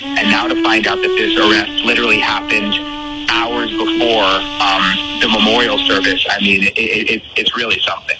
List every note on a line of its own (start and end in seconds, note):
0.01 0.21 C#4
0.21 0.41 D4
0.41 0.82 E4
0.84 1.23 F#4
1.23 1.64 E4
1.66 3.30 D4
3.30 3.48 E4
3.48 3.69 D4
3.70 4.11 E4
4.11 5.34 D4
5.36 6.18 C#4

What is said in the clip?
and now to find out that this arrest literally happened hours before um, the memorial service, I mean, it, it, it, it's really something.